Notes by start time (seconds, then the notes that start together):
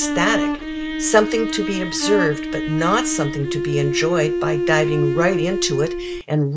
0.00 D4
0.61 D#4
2.00 D4
2.30 D#4
3.43 F4